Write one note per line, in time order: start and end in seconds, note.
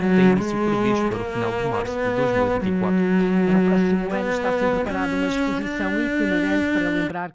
0.00 0.37 F#3
0.37 1.11 G#3
1.11 1.85 A#3
1.85 2.60 B3
2.60 4.10 F#3
4.10 4.85 B3
4.89 5.61 C#4
5.61 7.10 D4